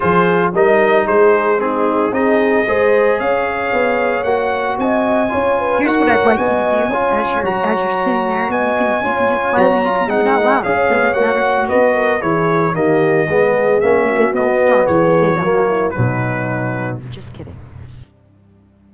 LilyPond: <<
  \new Staff \with { instrumentName = "trumpet" } { \time 4/4 \tempo 4 = 113 c''4 dis''4 c''4 gis'4 | dis''2 f''2 | fis''4 gis''2 fis''4 | gis''2 ais''2 |
gis''2 ais''4 fis''4 | f''4 fis''4 dis''4 cis''4 | dis''2 e''4 dis''4 | cis''2 b'2 | }
  \new Staff \with { instrumentName = "horn" } { \time 4/4 gis'4 ais'4 gis'4 dis'4 | gis'4 c''4 cis''2~ | cis''4 dis''4 cis''8 b'8 ais'4 | dis''4 cis''2. |
dis''4 cis''2 dis''4 | cis''2 b'8 ais'8 gis'4 | g'4 gis'4. fis'4. | gis'4 fis'8 e'8 dis'2 | }
  \new Staff \with { instrumentName = "trombone" } { \time 4/4 f'4 dis'2 c'4 | dis'4 gis'2. | fis'2 f'4 fis'4~ | fis'4 f'4 fis'2~ |
fis'4 f'4 fis'8 f'8 dis'4 | gis'4 fis'2 e'4 | ais4 b4 cis'4 b4~ | b4 ais4 fis2 | }
  \new Staff \with { instrumentName = "tuba" } { \time 4/4 f4 g4 gis2 | c'4 gis4 cis'4 b4 | ais4 c'4 cis'4 dis'8 cis'8 | b4 cis'4 fis2 |
b4 cis'4 fis4 gis4 | cis'8 b8 ais4 b4 e4 | dis4 gis4 ais4 b4 | e4 fis4 b,2 | }
>>